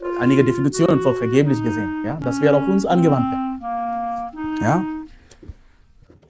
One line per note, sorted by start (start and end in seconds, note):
0.00 0.69 F4
0.69 1.41 F#4
1.41 2.14 D#4
2.18 2.87 C#4
2.87 3.58 C4
3.58 4.31 A#3
4.32 5.04 D#4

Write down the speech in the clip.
einige Definitionen von vergeblich gesehen. Ja, das wird auf uns angewandt werden. Ja.